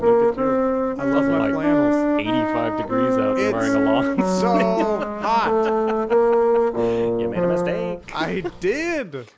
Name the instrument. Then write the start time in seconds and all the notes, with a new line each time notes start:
bassoon
0.00 A#3
0.36 C4
0.96 C#4
1.61 D4
2.24 D#4
2.88 C4
3.55 C#4
4.16 F#3
4.77 G#3
5.44 A3
6.08 A#3
6.73 A#2
7.34 F3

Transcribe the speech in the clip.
Look at you. I love my like- flannels. 85 degrees out. You're wearing a long. So hot. You made a mistake. I did.